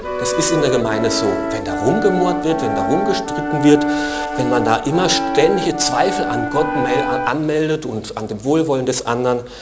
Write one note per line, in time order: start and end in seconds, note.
0.00 0.81 B3
0.00 0.82 F#4
0.00 0.83 B4
0.00 0.80 D5
0.80 1.64 C#4
0.80 1.63 E4
0.80 6.51 A4
0.80 1.61 E5
1.63 2.44 D4
1.63 2.45 D4
1.63 2.45 F#5
2.45 3.25 A3
2.45 3.23 C#4
2.45 3.24 G5
3.23 4.85 D4
3.23 4.87 D4
3.23 4.86 F#5
4.88 5.69 C#4
4.88 5.70 E4
4.88 5.68 G5
5.68 6.51 D4
5.68 7.29 D4
5.68 6.49 F#5
6.52 7.29 B3
6.52 7.29 B4
6.52 7.29 G5